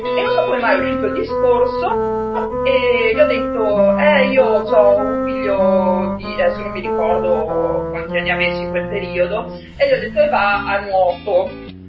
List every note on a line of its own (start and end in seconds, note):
0.00 0.62 B3
0.63 1.25 C4
1.27 1.87 B3
1.87 2.48 A3
2.48 3.10 B3
3.12 3.74 C4
3.74 4.34 G3
4.34 4.65 A3
4.66 4.95 B3
4.95 5.57 C4
5.57 6.19 G3
6.22 6.82 G#3
6.82 7.44 A3
7.46 8.07 E3
8.07 9.61 F3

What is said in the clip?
E non so come mai è uscito il discorso e gli ho detto, eh io ho un figlio di, adesso non mi ricordo quanti anni avessi quel periodo, e gli ho detto e va a nuoto.